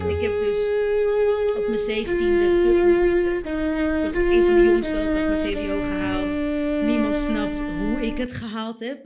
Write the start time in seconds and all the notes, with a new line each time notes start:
0.00 G#4
2.06 F4
3.44 D#4
4.13 F4
4.82 D#4
5.53 D4